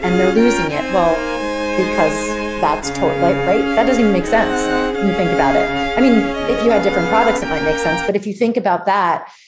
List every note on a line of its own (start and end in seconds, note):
0.00 0.71 C#4
0.00 0.70 F4
0.00 0.35 G#4
0.00 0.35 F5
0.35 0.70 A#4
0.35 0.69 G5
0.69 1.06 C4
0.69 2.82 D#4
0.69 2.82 C5
0.69 2.81 G#5
1.06 1.39 A#3
1.39 2.80 G#3
2.81 3.50 C#3
2.81 4.21 C#4
2.81 7.41 G#4
2.81 4.24 F5
3.50 4.21 C#4
4.21 4.94 C4
4.21 4.92 D#4
4.21 4.93 F#5
4.92 8.09 C#4
4.92 5.65 C#4
4.92 6.34 F5
5.66 5.82 C#3
5.82 6.70 C#4
6.34 6.69 D#5
6.69 7.42 B3
6.69 7.39 F5
7.40 8.09 A#3
7.40 8.09 A#4
7.40 8.09 G5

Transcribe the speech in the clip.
and they're losing it. Well, because that's totally right. That doesn't even make sense yeah. when you think about it. I mean, mm-hmm. if you had different products, it might make sense. But if you think about that,